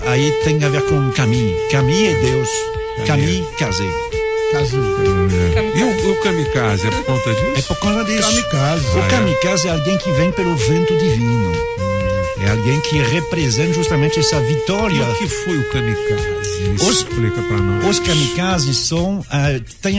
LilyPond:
\new Staff \with { instrumentName = "violin" } { \time 4/4 \tempo 4 = 102 a'4 g'4 a'2~ | a'2 ais'4 a'4 | g'4 a'2~ a'8 ais'8 | c''4 d''2 c''4~ |
c''8 d''8 c''8 ais'8 a'4 ais'4 | c''4 ais'2 a'4~ | a'4 ais'4 gis'2~ | gis'8 fis'8 f'2. | }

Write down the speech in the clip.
aí tem a ver com kami. Kami é Deus. Kaze. Casei. E o, o, kamikaze é por conta disso? É por conta disso. Kamikaze. O ah, é? kamikaze é? é alguém que vem pelo vento divino. Hum. É alguém que representa justamente essa vitória. E o que foi o kamikaze? Os, Explica para nós. Os kamikazes são, uh, tem